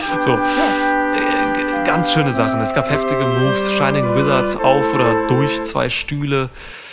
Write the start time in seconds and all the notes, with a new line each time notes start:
0.00 G4 G5
0.06 B3 D4
1.72 F5
2.31 C4 E5
2.86 G4 C5
3.41 G3 D5
4.01 F4 B4
4.57 A3 E4 A4 C5